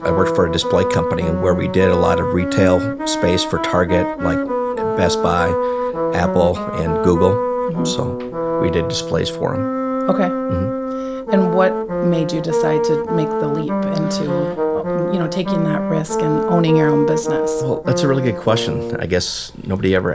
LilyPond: \new Staff \with { instrumentName = "bassoon" } { \time 4/4 \tempo 4 = 101 e4 b4 fis4 b4 | cis'4 dis'4 e'8 dis'8 cis'8 b8 | a4 b4 e8 fis8 gis8 a8 | b4 b,4 e2 |
c'2. a4 | f4 ais4 a4 g4 | f8 dis8 f4 g4 a4 | ais4 dis4 f4 ais,4 | }